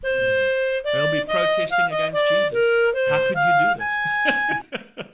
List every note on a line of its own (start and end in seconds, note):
0.03 0.84 C5
0.84 1.26 D5
1.27 1.69 D#5
1.70 1.90 F5
1.90 2.11 D#5
2.12 2.52 D5
2.52 2.93 A#4
2.93 3.34 C5
3.34 3.76 F5
3.78 4.62 G#5